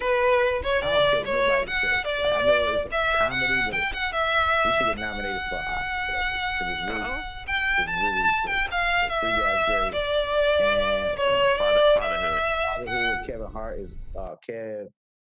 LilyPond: \new Staff \with { instrumentName = "violin" } { \time 4/4 \tempo 4 = 145 b'4. cis''8 d''4 cis''4 | fis''4 d''2 e''4 | fis''4 g''8 fis''8 e''2 | fis''1~ |
fis''2 g''4 a''4~ | a''8 g''8 f''4 e''2 | d''2. cis''4 | d''4 e''2 fis''4 | }